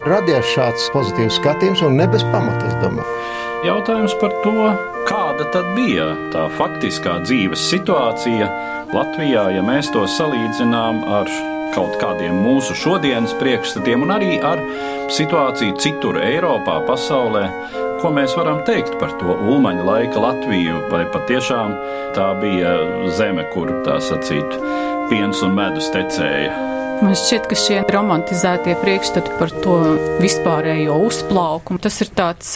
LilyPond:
<<
  \new Staff \with { instrumentName = "trumpet" } { \time 4/4 \tempo 4 = 61 d''4 c''4 ais'4 d''4 | f''4 d''4 dis''2 | f''4 g''4 gis''4 g''4 | gis''4 g''4 dis''4 f''4 |
gis''4 fis''4 f''4. fis''8 | gis''2 f''2 | dis''4 f''4 g''2 | f''2 dis''2 | }
  \new Staff \with { instrumentName = "horn" } { \time 4/4 ais'4 a'4 f'4 ais'4 | c''4 ais'2.~ | ais'1 | c''4 ais'4 gis'2~ |
gis'4 ais'4 c''4 ais'4 | gis'4 c''4 cis''2 | c''4. ais'4. c''4~ | c''4 ais'8 gis'8 g'2 | }
  \new Staff \with { instrumentName = "trombone" } { \time 4/4 f'2 d'4 f'4~ | f'2 g'2 | d'4 dis'4 f'4 dis'4~ | dis'4 cis'4 dis'4 cis'4~ |
cis'2 c'4 cis'4 | dis'4 gis'2 ais'4 | g'4 f'4 dis'2~ | dis'4 d'4 ais2 | }
  \new Staff \with { instrumentName = "tuba" } { \time 4/4 ais4 f4 ais,4 ais4 | a4 ais4 dis2 | ais4 dis'4 d'4 dis'4 | gis4 ais4 c'4 cis'4~ |
cis'4 ais4 a4 ais4 | c'4 gis4 cis'4 ais4 | c'4 d'4 dis'8 d'8 c'8 ais8 | gis4 ais4 dis2 | }
>>